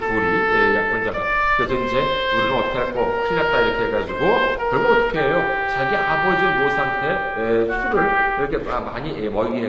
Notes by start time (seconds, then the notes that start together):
0.00 A4
1.13 D5
1.68 C5
2.95 A#4
4.07 C5
4.58 A#4
5.14 G4
7.68 F#4
7.94 G4